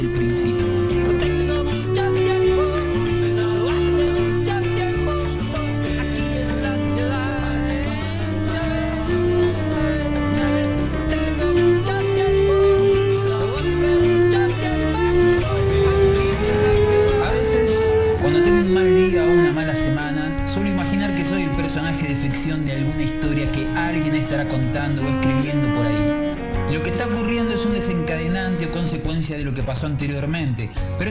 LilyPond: \new Staff \with { instrumentName = "viola" } { \time 4/4 \tempo 4 = 66 f'2 fis'4 f'4~ | f'2 d'2~ | d'4 dis'4 f'8 dis'8 d'4 | dis'8 f'8 g'2 f'4 |
dis'8 f'8 g'4 gis'4 a'4 | f'8 fis'8 f'8 dis'8 cis'2~ | cis'4 dis'2~ dis'8 c'8 | d'4 ais2. | }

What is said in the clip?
el principio. Una mala semana, suelo imaginar que soy el personaje de ficción de alguna historia que alguien estará contando o escribiendo por ahí. Lo que está ocurriendo es un desencadenante o consecuencia de lo que pasó anteriormente, pero